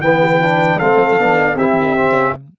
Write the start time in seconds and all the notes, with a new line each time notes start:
0.00 E3 B3 B4 G5
0.41 D4
0.78 A3 C4 A4 F5
1.18 B3 D4
1.55 C4 E4 G4 E5
1.95 C4